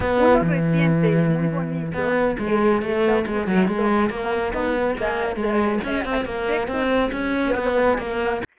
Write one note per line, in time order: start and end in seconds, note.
0.00 0.41 B3
0.41 1.92 E3
1.93 2.36 B3
2.39 2.82 G#3
2.82 3.25 A3
3.26 3.47 G#3
3.47 3.67 F#3
3.67 4.10 G#3
4.10 4.53 A#3
4.53 4.96 B3
4.98 5.36 A#3
5.36 5.79 G#3
5.84 6.05 C#4
6.05 6.25 C4
6.25 6.67 A#3
6.67 7.10 C4
7.11 7.54 C#4
7.54 7.97 B3
7.97 8.41 A#3